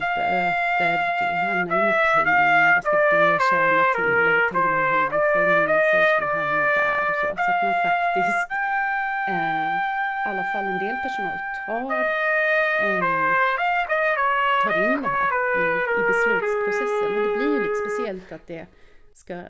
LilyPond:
\new Staff \with { instrumentName = "trumpet" } { \time 4/4 \tempo 4 = 106 f''2. e''4 | f''4 d''4 c''4 ais'4 | c''4 d''4 dis''4 d''4~ | d''4 f''2 g''4~ |
g''1~ | g''4 dis''2 c''4 | f''8 dis''8 cis''4 dis''8 cis''8 b'4 | ais'4 gis'2. | }